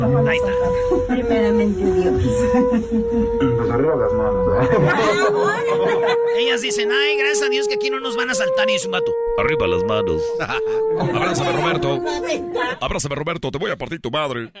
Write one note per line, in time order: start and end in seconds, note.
0.00 1.10 B4
1.16 1.68 A#4
1.68 2.22 F#4
2.22 2.77 B4
2.79 3.85 A#4
3.85 4.95 B4
4.99 5.53 G#4
5.53 6.62 A#4
6.62 7.99 G#4
8.00 8.28 A#4
8.30 8.81 C5
8.81 10.46 A#4
10.49 11.02 A4
11.02 12.68 F4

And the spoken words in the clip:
Ahí está. Primeramente Dios. Pues arriba las manos. Ellas dicen, ay, gracias a Dios que aquí no nos van a saltar. Y dice un vato. Arriba las manos. Abrázame, Roberto. Abrázame, Roberto. Te voy a partir tu madre.